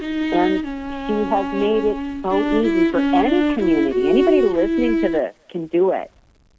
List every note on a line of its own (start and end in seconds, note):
0.00 0.63 D#4
0.63 2.24 C#4
2.30 2.63 D4
2.63 2.93 E4
2.93 3.24 C#4
3.24 3.57 D4
3.60 3.90 E4
3.90 4.54 F#4
4.55 5.19 E4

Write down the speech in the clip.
and she has made it so easy for any community. Anybody listening to this can do it.